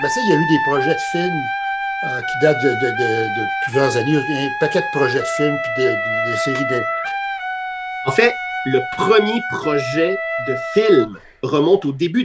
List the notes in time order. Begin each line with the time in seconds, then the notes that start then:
0.00 A5
0.74 G5
2.22 F#5
2.95 G5
3.71 G#5
5.19 E5
7.04 G5
7.39 F#5
9.62 E5